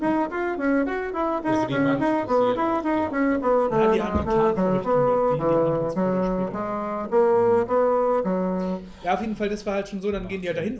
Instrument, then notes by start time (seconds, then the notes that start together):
bassoon
0.00 D#4
0.30 F4
0.57 C#4
0.85 F#4
1.13 E4
1.44 D#4
1.70 C#4
1.99 D#4
2.26 B3
2.55 E4
2.83 D#4
3.10 C#4
3.41 B3
3.69 A3
3.97 G#3
4.25 A3
4.56 F#3
4.83 B3
5.37 E3
5.95 F#3
6.52 G#3
7.10 A#3
7.67 B3
8.24 F#3